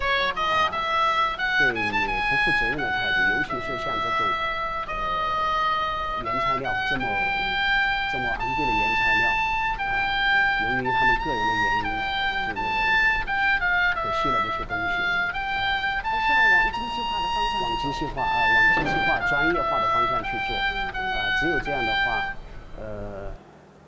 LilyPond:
\new Staff \with { instrumentName = "oboe" } { \time 4/4 \tempo 4 = 86 cis''8 dis''8 e''4 fis''8 gis''16 a''16 gis''4 | fis''4 e''2 dis''4~ | dis''4 e''8 fis''8 g''2 | a''2 g''4. a''8 |
ais''4 g''4 a''4 g''8 f''8 | e''4 f''4 g''4 a''4 | ais''2 a''4 g''8 f''8 | e''4 g''4 fis''4 g''4 | }